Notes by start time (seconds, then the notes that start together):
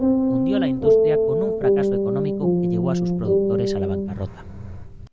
0.00 C4
0.81 A3
1.61 G3
2.41 F3
3.26 G3